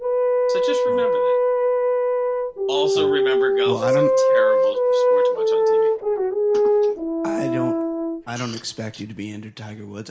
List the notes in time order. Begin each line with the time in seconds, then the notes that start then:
0.00 B4
2.56 G4
3.79 C5
4.73 B4
5.35 A4
6.02 G#4
6.17 F#4
6.31 G#4
6.96 E4